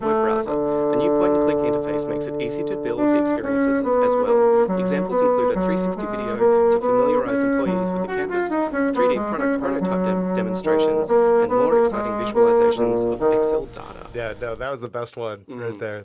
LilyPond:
\new Staff \with { instrumentName = "bassoon" } { \time 4/4 \tempo 4 = 141 a4 d2.~ | d2. d'4 | cis'4 b4 ais4 fis4 | b4 fis4 gis4 ais4 |
b4 cis'4 fis4 fis'8 f'8 | dis'8 cis'8 b8 gis8 cis'8 cis8 fis4~ | fis4 dis4 ais4 b8 ais8 | gis4 ais4 ais,4 dis4 | }